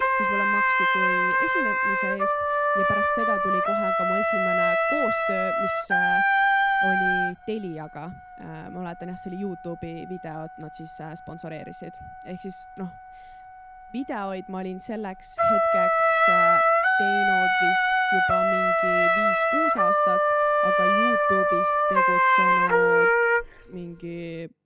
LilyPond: \new Staff \with { instrumentName = "trumpet" } { \time 4/4 \tempo 4 = 82 c''2. d''4~ | d''4 e''2. | g''2 fis''2~ | fis''1~ |
fis''1~ | fis''4 e''2 fis''4~ | fis''4 e''2 d''4~ | d''2 c''4 ais'4 | }